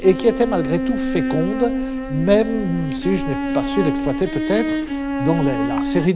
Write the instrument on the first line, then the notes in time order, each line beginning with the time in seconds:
viola
0.00 C4
3.01 C#4
4.25 D#4
4.87 C#4